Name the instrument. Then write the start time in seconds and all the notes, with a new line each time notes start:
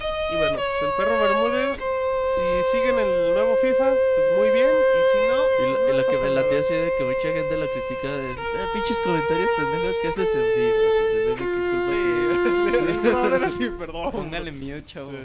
violin
0.00 D#5
0.57 C#5
1.79 C5
8.36 A#4
10.16 A4
11.39 F4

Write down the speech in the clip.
Y bueno, pues el perro Bermúdez, si siguen el nuevo FIFA, pues muy bien. Y si no, Y, lo, pues y lo que me latía así de que mucha gente lo critica de "Eh, pinches comentarios pendejos que haces en FIFA. Pues ese güey, qué culpa tiene. Sí, el brother así, perdón. Póngale miedo, chavo.